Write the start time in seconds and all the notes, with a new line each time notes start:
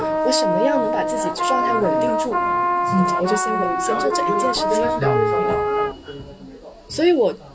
0.00 D#4
1.38 F4
1.82 D#4
2.32 F4
3.23 F#4
4.10 F4
4.57 D#4
5.01 G#4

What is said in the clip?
我什么样能把自己状态稳定住？嗯，我就先稳，先做这一件事情。所以我